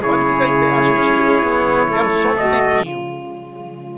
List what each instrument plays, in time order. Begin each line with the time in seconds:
0.00 cello C#3, saxophone E4, trumpet G#4 C#5
0.96 cello C#4
1.42 cello B3
1.87 cello A3, trumpet A4
2.36 saxophone F#4, trumpet D#5